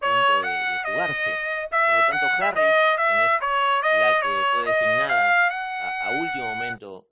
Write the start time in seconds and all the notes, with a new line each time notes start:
0.01 C#5
0.43 F#5
0.84 D#5
1.71 E5
2.12 F#5
2.41 E5
2.55 D#5
2.97 E5
3.40 C#5
3.82 D#5
4.22 C#5
4.65 D#5
5.08 F5
5.49 F#5